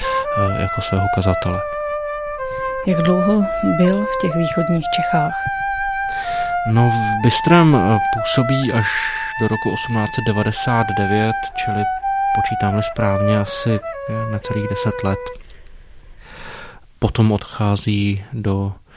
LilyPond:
\new Staff \with { instrumentName = "flute" } { \time 4/4 \tempo 4 = 125 c''8 d''8 e''4 f''8 e''8 d''4~ | d''4 c''4 d''4 e''4 | c''4 e''4 f''4 g''4~ | g''4 f''4 g''4 a''4 |
g''4 e''4 a''2~ | a''2 g''2 | fis''4 g''4 fis''8 e''8 d''4 | cis''8 d''16 e''16 cis''4 b'2 | }